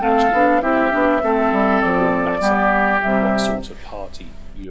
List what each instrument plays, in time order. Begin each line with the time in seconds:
0.00 bassoon A3, clarinet C4, oboe A4, flute F5
0.32 bassoon B3, clarinet D4
0.61 bassoon C4, clarinet E4, oboe G4, flute E5
0.90 bassoon B3, clarinet D4
1.21 bassoon A3, clarinet C4, oboe A4
1.51 bassoon G3
1.81 bassoon F3, flute D5
2.39 bassoon G3, clarinet B3, oboe G4
3.00 bassoon C3, clarinet G3, flute E5